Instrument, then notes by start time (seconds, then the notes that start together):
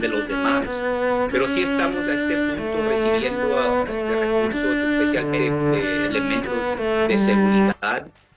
cello
0.00 D4
0.30 C#4
0.65 B3
1.30 C#4
1.92 D4
2.58 A3
3.21 B3
3.87 A3
4.52 D4
5.16 D3
5.81 D4
6.11 C#4
6.46 B3
6.77 A3
7.10 G3